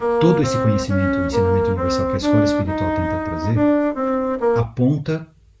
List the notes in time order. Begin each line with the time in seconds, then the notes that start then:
0.00 A#3
0.42 C4
0.88 C#4
1.32 A#3
1.75 C4
2.21 D4
2.66 D#4
3.54 D4
3.94 C4
4.40 A#3